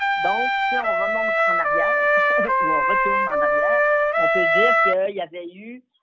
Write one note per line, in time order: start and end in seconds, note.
0.00 0.82 G5
0.83 1.64 E5
1.64 2.46 D5
2.47 3.30 C5
3.30 4.12 D5
4.12 4.94 E5